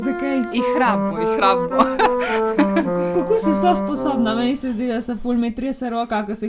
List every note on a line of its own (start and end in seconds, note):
0.00 0.56 F4
0.56 0.84 B3
0.84 1.13 G3
1.14 1.39 A3
1.39 1.67 B3
1.69 1.97 C4
1.97 2.26 B3
2.26 2.54 A3
2.56 2.83 G3
2.83 3.40 F3
3.41 3.92 G3
3.92 4.49 C3